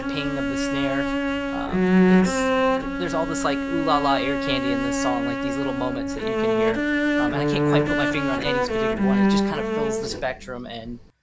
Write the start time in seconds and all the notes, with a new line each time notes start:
0.00 C#4
1.72 F#3
2.25 C4
2.81 C#4
6.19 A3
6.75 D4
7.31 D3
7.86 D4
8.14 C#4
8.42 B3
8.68 A3
8.98 G3
9.54 A3